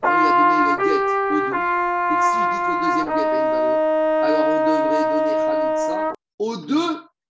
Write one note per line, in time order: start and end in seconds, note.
0.03 0.78 F4
0.78 1.52 G4
1.52 3.06 F4
3.07 6.15 D#4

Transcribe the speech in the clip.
Quand il a donné le get aux deux, et que si je dis que le deuxième get a une valeur, alors on devrait donner Khalitsa aux deux.